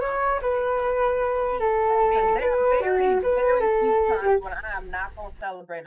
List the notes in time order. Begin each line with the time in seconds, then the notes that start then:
0.00 C#5
0.41 B4
1.59 A4
2.40 B4
2.80 F#4
3.22 B4
3.60 A4
4.21 G4